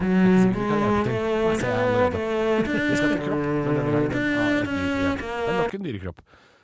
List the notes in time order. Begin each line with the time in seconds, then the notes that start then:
0.00 F#3
0.54 G#3
1.06 A3
1.61 B3
2.12 A3
2.66 D4
3.18 D3
4.12 D4
4.65 C#4
5.19 A#3